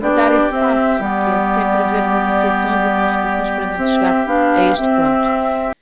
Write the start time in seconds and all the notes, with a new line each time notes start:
0.00 B3 D4 G4 D5
0.50 C4 E5
0.99 G3 B3 D5
3.76 C4 E5
4.26 B3 D4 F5
4.76 C4 E5